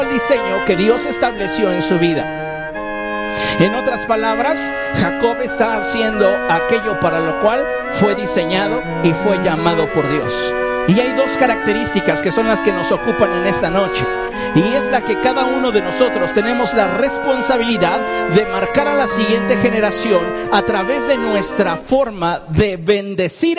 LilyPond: <<
  \new Staff \with { instrumentName = "trumpet" } { \time 4/4 \tempo 4 = 88 f''2 g''2 | gis''2 e''2 | fis''4 dis''4 cis''4 dis''8 e''8 | fis''2 e''4 d''4 |
e''4 fis''4 a''4 gis''4 | fis''4 gis''4 fis''2 | f''4 fis''4 f''2 | dis''2 d''4 c''8 d''16 dis''16 | }
  \new Staff \with { instrumentName = "oboe" } { \time 4/4 d''8 c''8 ais'2. | c''2 gis'2 | fis'1 | b'4 ais'4 b'8 cis''8 b'4 |
a'2 cis''4 d''4 | cis''4 b'4 ais'4 gis'4~ | gis'4 ais'4 c''4 cis''4~ | cis''4 c''4 ais'2 | }
  \new Staff \with { instrumentName = "horn" } { \time 4/4 ais'4 f'4 dis'2~ | dis'2 cis'2~ | cis'4 b4 cis'4 b8 cis'8 | dis'4 cis'4 gis'8 fis'4. |
e'4 d'4 e'4 f'4 | fis'4 b4 fis'8 f'8 dis'4 | cis'2 c'8 f'8 ais'4~ | ais'4 f'2 g'8 dis'8 | }
  \new Staff \with { instrumentName = "cello" } { \time 4/4 ais8 c'8 d'8 ais8 dis'4 dis4 | gis2 cis'2 | ais4 b4 ais4 b4~ | b8 dis8 e8 fis8 gis8 ais8 b4 |
cis'4 d'4 cis'4 b4 | ais4 gis4 dis'8 cis'8 c'4 | cis'8 c'8 ais4 a4 ais8 gis8 | g4 a4 ais4 dis'8 c'8 | }
>>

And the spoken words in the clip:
al diseño que Dios estableció en su vida. En otras palabras, Jacob está haciendo aquello para lo cual fue diseñado y fue llamado por Dios. Y hay dos características que son las que nos ocupan en esta noche. Y es la que cada uno de nosotros tenemos la responsabilidad de marcar a la siguiente generación a través de nuestra forma de bendecir